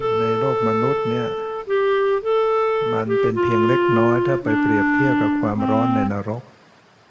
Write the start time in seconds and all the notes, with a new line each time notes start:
0.00 A4
1.66 G4
2.21 A4
3.06 G4
3.33 F4
4.42 D4
5.55 C4